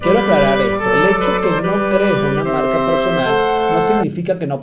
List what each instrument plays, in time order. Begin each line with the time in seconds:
0.00 bassoon G3, clarinet G4, oboe B4, flute D5
0.78 bassoon F#3, oboe A4, clarinet A4
1.20 oboe B4
1.41 oboe C5
1.61 bassoon G3, clarinet G4, oboe B4
2.43 bassoon C4, oboe C5, flute E5
3.24 bassoon A3, clarinet A4, flute F#5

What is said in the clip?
Quiero aclarar esto, el hecho que no crees una marca personal no significa que no